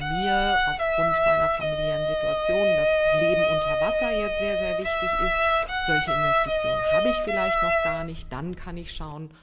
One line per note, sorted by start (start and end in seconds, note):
0.00 0.79 F#5
0.79 1.60 E5
1.60 4.84 D#5
4.84 5.65 E5
5.68 6.07 F#5
6.07 6.46 E5
6.46 7.27 D#5
7.27 8.08 E5